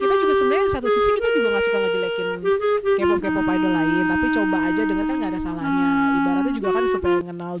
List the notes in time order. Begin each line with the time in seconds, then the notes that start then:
0.00 G4
0.82 G#4
1.18 A#4
2.42 G4
2.59 G#4
2.83 G4
2.99 F4
3.20 D#4
5.59 C#4
6.60 F#4
7.01 F4